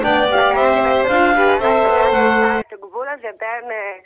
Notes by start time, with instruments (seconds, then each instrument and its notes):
0.00 double bass B3, saxophone D4, violin D5, clarinet G5
0.29 saxophone G4, clarinet F5
0.54 double bass C4, violin C5, clarinet E5
1.07 double bass D4, saxophone F4, clarinet F5
1.34 saxophone G4, violin B4
1.58 double bass C4, saxophone A4, violin C5, clarinet E5
1.85 double bass B3
2.11 double bass A3, clarinet F#5